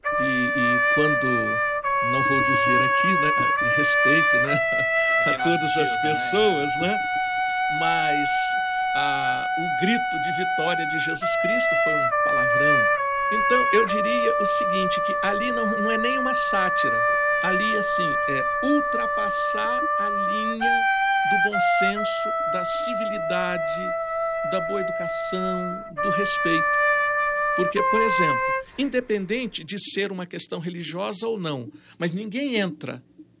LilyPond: \new Staff \with { instrumentName = "trumpet" } { \time 4/4 \tempo 4 = 67 d''2 cis''2 | d''4 e''4 fis''2~ | fis''1~ | fis''8 e''4 d''4 cis''4 d''8~ |
d''1~ | d''2. g''4 | f''8 e''2.~ e''8~ | e''4 d''2 c''4 | }